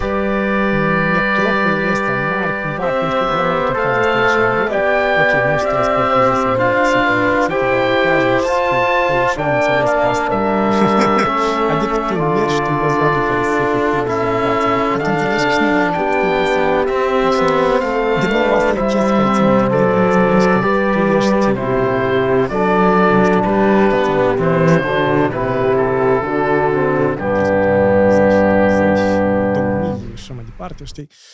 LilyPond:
<<
  \new Staff \with { instrumentName = "oboe" } { \time 4/4 \tempo 4 = 64 d''2. e''4 | f''4 g''4 e''4 f''4 | g''4 a''4 g''8 f''8 e''4~ | e''4 d''2 e''4 |
f''4 g''4 e''4 f''4 | e''4 d''2 c''4 | d''4 b'4 c''4 b'8 a'8~ | a'4 g'2. | }
  \new Staff \with { instrumentName = "horn" } { \time 4/4 b'2. c''4~ | c''4 d''4. c''4 b'8 | c''2 d''4 ais'4 | a'1~ |
a'4 g'2 a'8 b'8 | c''2 b'4 g'4 | a'4 g'4. fis'8 g'4 | fis'4 d'2. | }
  \new Staff \with { instrumentName = "trombone" } { \time 4/4 g'1 | a'4 g'2 f'4 | g'4 f'4 d'2 | cis'4 f'2 e'4 |
d'2 c'4. d'8 | e'8 c'8 a'4 g'4 e'4 | d'2 c'8 d'8 e'4 | d'8 c'8 b2. | }
  \new Staff \with { instrumentName = "cello" } { \time 4/4 g2. c'8 b8 | a4 b4 c'4 d'4 | e'4 f'4 ais4 g4 | a4 d4 d'4 cis'4 |
d'4 b4 c'8 b8 a4 | g4 fis4 g4 c4 | fis4 g8 b8 e8 d8 c4 | d4 g,2. | }
>>